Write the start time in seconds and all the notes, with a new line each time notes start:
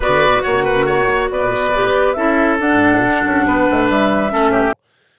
0.00 B3 F#4 B4 D5
0.41 A#3 C#5 F#5
0.63 B4
0.86 C#5
1.30 B3 B4 D5
1.74 G4
2.13 C#4 E4 A4 E5
2.59 D4 F#5
3.25 C#4
3.46 B3 B4
3.70 A3
3.89 G3 E5
4.29 A3 C#4 A4
4.51 G4